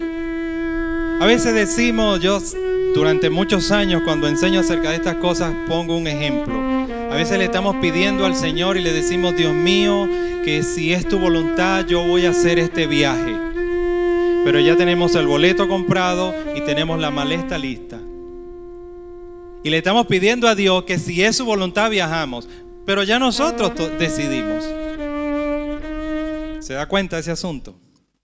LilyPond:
\new Staff \with { instrumentName = "viola" } { \time 4/4 \tempo 4 = 72 e'2. fis'4 | e'2.~ e'16 d'8 c'16~ | c'16 ais4 c'4 f'4.~ f'16~ | f'4~ f'16 e'4 f'4 e'8.~ |
e'16 f'2. dis'8 d'16~ | d'16 c'4 f'2~ f'8.~ | f'1 | ais8 dis'4. d'4 dis'4 | }